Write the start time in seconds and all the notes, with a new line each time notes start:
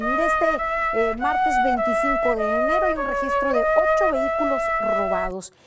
0.00 D#5
0.57 E5
1.19 F#5
1.76 E5
2.36 D#5
2.95 C#5
3.53 D#5
4.12 E5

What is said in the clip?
Mire, este eh, martes 25 de enero hay un registro de ocho vehículos robados.